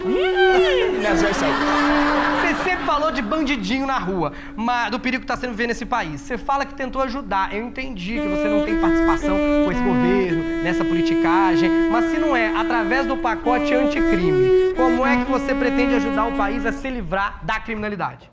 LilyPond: \new Staff \with { instrumentName = "viola" } { \time 4/4 \tempo 4 = 114 fis'2 e'8 cis'8 d'4~ | d'4 cis'2.~ | cis'1~ | cis'2.~ cis'8 d'8~ |
d'8 e'4 d'4 b4 e'8~ | e'1~ | e'4. d'4 e'8 fis'4 | e'8 b8 cis'2. | }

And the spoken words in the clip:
hum, nas pessoas. Você sempre falou de bandidinho na rua, mas do perigo que tá sendo viver nesse país. Você fala que tentou ajudar. Eu entendi que você não tem participação com esse governo, nessa politicagem. Mas se não é através do pacote anticrime, como é que você pretende ajudar o país a se livrar da criminalidade?